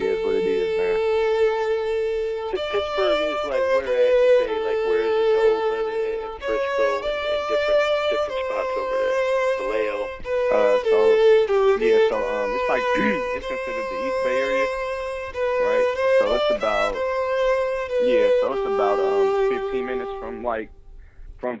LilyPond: \new Staff \with { instrumentName = "violin" } { \time 4/4 \tempo 4 = 94 a'1 | d''4. c''8 b'4 a'4~ | a'2 cis''4 d''4~ | d''4 c''2. |
b'4 a'4 g'8 a'8 b'4~ | b'4 c''2. | b'4 c''8 d''8 e''8 c''4. | b'4 g'2. | }